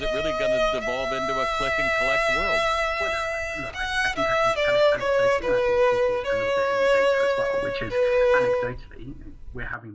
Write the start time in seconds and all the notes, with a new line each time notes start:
0.00 D#5
0.81 E5
3.74 F#5
4.16 E5
4.55 D5
4.99 C#5
5.42 B4
6.24 C#5
7.89 B4